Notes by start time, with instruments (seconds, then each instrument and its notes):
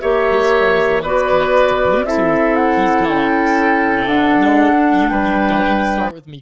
0.00 bassoon A#3, clarinet G4, oboe C#5, flute E5
1.02 bassoon B3, clarinet F#4, oboe B4, flute D5
2.04 bassoon C4, clarinet E4, oboe A4, flute E5
2.55 flute F#5
3.07 bassoon C#4, flute G5
4.06 bassoon D4, clarinet D4, flute F#5
5.08 bassoon G3, oboe B4, flute G5